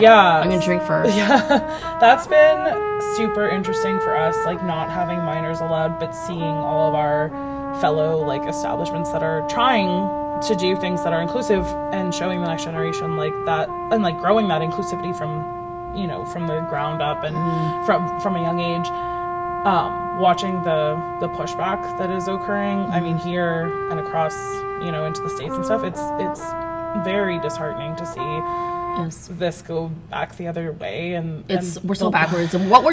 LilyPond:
\new Staff \with { instrumentName = "trombone" } { \time 4/4 \tempo 4 = 66 dis'2 e'8 fis'8 gis'4 | a'4 e'2 d'4 | cis'4 d'2.~ | d'2 g'4 f'4~ |
f'2 e'4 f'4~ | f'1~ | f'2 g'2 | c'8 d'8 e'2 f'4 | }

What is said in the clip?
yeah I'm gonna drink first. Yeah, that's been super interesting for us, like not having minors allowed, but seeing all of our fellow like establishments that are trying to do things that are inclusive and showing the next generation like that and like growing that inclusivity from you know from the ground up and Mm. from from a young age um, watching the the pushback that is occurring i Mm-hmm. mean here and across you know into the states and stuff it's it's very disheartening to see Yes. this go back the other way and it's and we're so backwards and what we're